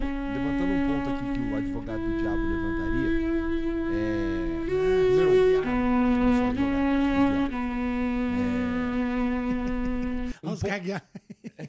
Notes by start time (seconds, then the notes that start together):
0.00 C#4
1.87 E4
4.68 F#4
5.63 B3
6.56 C#4
7.50 B3